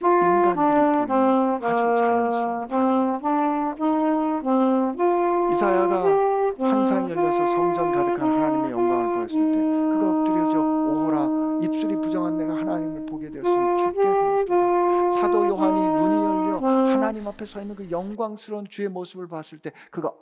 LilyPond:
\new Staff \with { instrumentName = "saxophone" } { \time 4/4 \tempo 4 = 112 f'4 d'4 c'4 ais4~ | ais4 c'4 d'4 dis'4~ | dis'16 c'4 f'2 g'8.~ | g'16 c'4 f'2 dis'8.~ |
dis'16 f'4 dis'2~ dis'8.~ | dis'1~ | dis'4 f'4 g'4 f'4~ | f'4 dis'2 c'4 | }